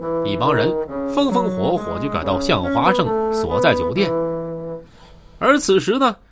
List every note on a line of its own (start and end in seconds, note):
0.00 0.42 E3
0.42 0.85 D#3
0.87 1.29 C#3
1.29 1.73 F#3
1.75 2.18 G#3
2.21 2.61 C#3
2.61 2.82 C#4
2.82 3.04 B3
3.04 3.47 A3
3.47 3.91 B3
3.94 4.81 E3